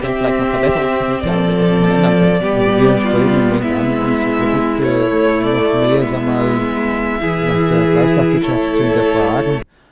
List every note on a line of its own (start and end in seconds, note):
0.00 2.40 C4
0.00 1.22 C4
0.00 1.20 G4
0.00 1.20 E5
1.20 2.40 F3
1.20 3.60 D5
1.26 2.41 A4
2.40 3.60 G3
2.40 4.79 B3
2.40 3.01 G4
3.03 3.62 F4
3.61 4.82 G#3
3.61 7.20 E4
3.61 4.81 E5
4.79 5.99 A3
4.79 6.01 A3
4.79 5.43 C#5
5.43 6.00 D5
6.00 7.21 G#3
6.00 7.19 B3
6.00 8.40 E5
7.19 8.42 E3
7.19 9.59 E4
7.19 8.40 G#4
8.41 9.62 A3
8.41 9.61 A4
8.41 9.62 C#5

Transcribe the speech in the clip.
es denn vielleicht noch Verbesserungspotenzial oder etwas, was man ändern könnte? Also wir streben im Moment an, unsere Produkte noch mehr, sag mal, nach der Kreislaufwirtschaft zu hinterfragen,